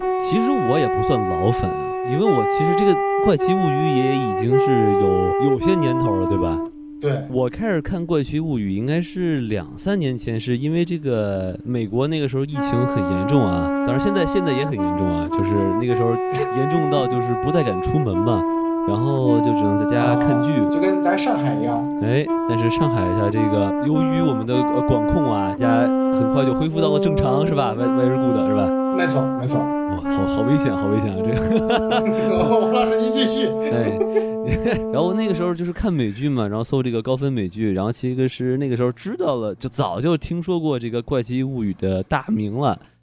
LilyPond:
\new Staff \with { instrumentName = "saxophone" } { \time 4/4 \tempo 4 = 54 fis'2 g'4 fis'4 | g'4 e'4 d'2~ | d'2.~ d'16 cis'8.~ | cis'4~ cis'16 d'8 e'8 fis'4.~ fis'16~ |
fis'16 e'4 d'2~ d'8. | e'4 d'8 c'8 d'4 c'4 | g4 c'4. d'8 cis'4 | a1 | }